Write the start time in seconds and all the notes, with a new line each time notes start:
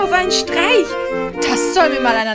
0.00 G3 A#3 G4 D#5
0.24 A3 C4
0.44 A#3 D4 F4 D5
0.67 A#4
0.82 D#4 F4 C5
0.91 F4
1.08 F3 C4 A4
1.33 A#3 D4 F4 A#4
1.76 C4 G4 C5 D#5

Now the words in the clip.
auf einen Streich! Das soll mir mal einer